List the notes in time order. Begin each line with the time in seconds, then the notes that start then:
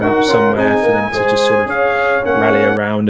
0.00 D#4 F#4 A#4 F#5
0.25 C#4 F4
0.56 C4 D#4 G#4 G#5
0.82 A#3 A#4
1.11 G#3 G#4 C5
1.65 C#4 C#5 F5
2.22 A#3 C#4 F#5